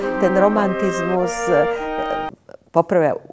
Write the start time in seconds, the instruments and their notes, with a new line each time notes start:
0.00 bassoon C4, clarinet D#4, oboe G4, flute C5
0.59 clarinet G4, oboe C5, flute D#5
1.16 bassoon A#3, clarinet A#4, oboe D5, flute F5
1.74 bassoon D#4, oboe D#5, flute G5